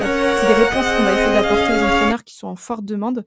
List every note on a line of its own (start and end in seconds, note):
0.00 0.36 C#4
0.00 0.72 A#4
0.00 0.70 C#5
0.00 1.41 F#5
0.36 0.72 A#3
0.70 1.44 C4
0.70 2.13 G#4
0.70 1.76 D#5
1.42 2.13 C#4
1.42 2.13 F5
1.81 2.13 C#5